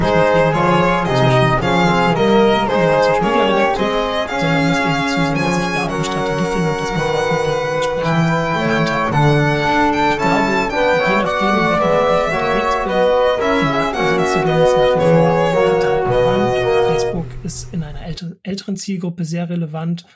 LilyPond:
<<
  \new Staff \with { instrumentName = "violin" } { \time 4/4 \tempo 4 = 112 c''4 cis''4 dis''4 f''4 | dis''4 c''4 cis''4 dis''4 | f''2 gis''4 fis''4~ | fis''2. g''4~ |
g''4 fis''4. g''8 a''4 | g''4 fis''4 e''2 | dis''4 e''4 fis''8 e''8 dis''4 | cis''2 dis''2 | }
  \new Staff \with { instrumentName = "flute" } { \time 4/4 gis'2~ gis'8 dis''8 gis'4 | ais'4 gis'4. g'8 gis'4~ | gis'2. ais'4~ | ais'4 b'2. |
cis''4 a'2. | b'8 cis''8 d''2 cis''4 | b'4 ais'8 gis'8 fis'2 | gis'4 fis'2. | }
  \new Staff \with { instrumentName = "trombone" } { \time 4/4 dis'4 f'4 dis'4 cis'8 c'8 | ais4 dis'4 cis'4 c'4 | cis'1~ | cis'4 fis'2 e'4~ |
e'4 d'2 e'4 | d'8 e'8 fis'4 b4 fis'4~ | fis'4 e'4 cis'4 b4~ | b4 ais4 b4 ais4 | }
  \new Staff \with { instrumentName = "double bass" } { \time 4/4 gis4 f4 c4 f4 | g4 gis4 ais4 gis4 | cis'2 f4 fis4~ | fis4 dis2 e4 |
a4 d4 d'4 cis'4 | b4. a8 gis4 ais4 | b4 cis'4 ais4 b4 | e4 fis4 b,2 | }
>>